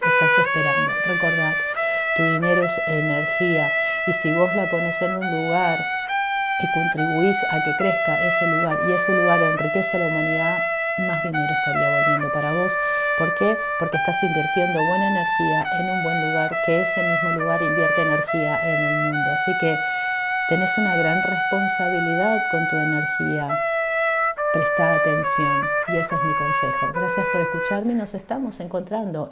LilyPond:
\new Staff \with { instrumentName = "trumpet" } { \time 4/4 \tempo 4 = 69 b'8 cis''8 d''4 e''8. d''16 e''4~ | e''2 fis''4 g''4 | fis''4 e''4 d''4 e''4~ | e''4 fis''8 e''8 d''2 |
g''4 a''4 fis''4 e''4 | d''4 e''4 fis''2~ | fis''2. e''4 | d''4 cis''8 d''16 e''16 cis''4 b'4 | }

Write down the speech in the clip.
estás esperando. Recordad, tu dinero es energía y si vos la pones en un lugar y contribuís a que crezca ese lugar y ese lugar enriquece a la humanidad, más dinero estaría volviendo para vos. ¿Por qué? Porque estás invirtiendo buena energía en un buen lugar, que ese mismo lugar invierte energía en el mundo. Así que tenés una gran responsabilidad con tu energía. Presta atención y ese es mi consejo. Gracias por escucharme y nos estamos encontrando